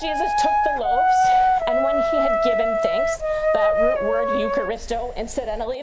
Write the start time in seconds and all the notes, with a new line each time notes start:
0.00 G#5
0.82 F#5
1.59 E5
3.19 D#5
3.95 C#5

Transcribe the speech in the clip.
Jesus took the loaves, and when he had given thanks, that root word Eucharisto, incidentally,